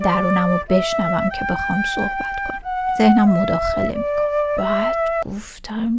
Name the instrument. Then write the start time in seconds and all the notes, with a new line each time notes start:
flute
0.00 D5
0.68 E5
1.30 G5
2.62 F#5
3.26 E5
3.93 D5
4.57 E5